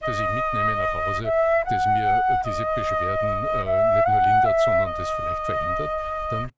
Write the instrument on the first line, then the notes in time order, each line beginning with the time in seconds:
flute
0.01 D#5
1.23 E5
1.64 F#5
2.43 D#5
3.65 E5
4.05 F#5
4.45 E5
4.85 D#5